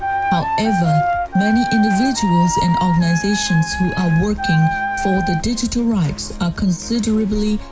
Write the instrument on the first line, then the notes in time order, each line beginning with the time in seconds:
flute
0.00 G5
0.40 A5
0.63 G5
0.84 F5
1.31 G5
2.15 A#5
2.99 G#5
4.37 G5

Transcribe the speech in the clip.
However, many individuals and organizations who are working for the digital rights are considerably